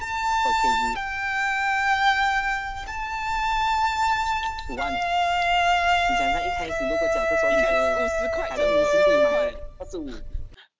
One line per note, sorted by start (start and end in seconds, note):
0.00 0.95 A5
0.95 2.86 G5
2.86 4.77 A5
4.77 6.67 F5
6.68 8.57 E5
8.57 9.52 D5